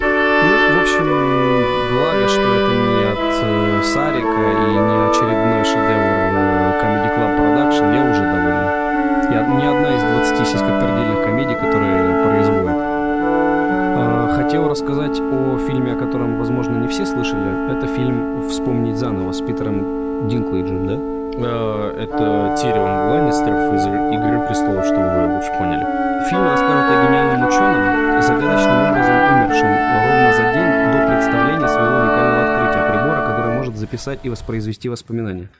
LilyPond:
<<
  \new Staff \with { instrumentName = "flute" } { \time 4/4 \tempo 4 = 57 d''2. e''4 | cis''8 d''8 e''4 fis''2~ | fis''2 e''2 | fis''2 e''2~ |
e''1~ | e''4 fis''2~ fis''8 e''8 | fis''2. e''8 fis''16 g''16 | fis''4 e''8. d''2~ d''16 | }
  \new Staff \with { instrumentName = "oboe" } { \time 4/4 a'4 b'2. | a'1~ | a'4 b'2 a'4~ | a'1~ |
a'1~ | a'1~ | a'4 cis''4 fis'4 b'8 g'8 | a'4. g'8 fis'2 | }
  \new Staff \with { instrumentName = "clarinet" } { \time 4/4 fis'2 g'4 e'4~ | e'2 d'2~ | d'2. cis'4 | d'2 cis'2~ |
cis'1~ | cis'4 d'2.~ | d'4 cis'4 d'2~ | d'8 b8 cis'4 a2 | }
  \new Staff \with { instrumentName = "bassoon" } { \time 4/4 d'4 b4 g4 gis4 | a8 b8 cis'4 d'4 d4 | d'8 cis'8 b8 a8 g8 e8 a4 | d8 e8 fis8 d8 a2~ |
a1~ | a4 d2 d'4~ | d'8 cis'8 b8 ais8 b8 a8 g8 e8 | a4 a,4 d2 | }
>>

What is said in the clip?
Ну, в общем, благо, что это не от э, Сарика и не очередной шедевр э, Comedy Club Production, я уже доволен. Я, не одна из 20 сиськопердельных комедий, которые производят. Э, Хотел рассказать о фильме, о котором, возможно, не все слышали. Это фильм «Вспомнить заново» с Питером Динклейджем, да? Э, Это Тирион Ланнистеров из «Игры престолов», чтобы вы лучше поняли. Фильм расскажет о гениальном ученом, загадочным образом умершем ровно за день до представления своего уникального открытия, прибора, который может записать и воспроизвести воспоминания.